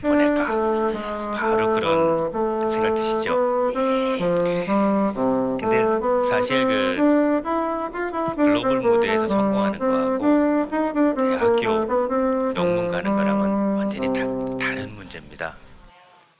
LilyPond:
\new Staff \with { instrumentName = "bassoon" } { \time 4/4 \tempo 4 = 129 d'4 a4 gis4 a4 | e4 a2 b4 | c'4 f4 g4 c4 | a4 b4 c'4 d'4 |
e'4 f'8 e'8 d'8 c'8 ais8 a8 | g4 c'4 d'4 dis'8 d'8 | c'8 ais8 a8 b8 c'4 f4 | g2 c2 | }